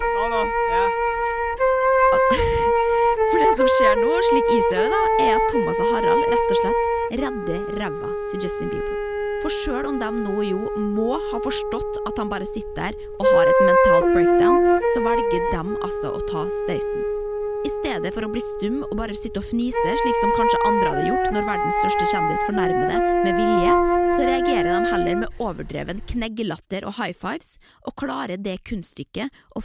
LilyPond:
\new Staff \with { instrumentName = "flute" } { \time 4/4 \tempo 4 = 76 ais'2 c''4 ais'4 | a'8 c''8 ais'4 a'4 ais'4~ | ais'4 gis'2.~ | gis'1~ |
gis'8. c''4 f'4 ais'4 gis'16~ | gis'1~ | gis'4 ais'4. fis'8 gis'4~ | gis'8 fis'8 f'2. | }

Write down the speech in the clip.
No, no, yeah. For det som skjer nå, slik jeg ser det, da, er at Thomas og Harald rett og slett redder ræva til Justin Bieber. For sjøl om de nå jo må ha forstått at han bare sitter der og har et mentalt breakdown, så velger de altså å ta støyten. I stedet for å bli stum og bare sitte og fnise, slik som kanskje andre hadde gjort når verdens største kjendis fornærmer det med vilje, så reagerer de heller med overdreven kneggelatter og high fives, og klarer det kunststykket å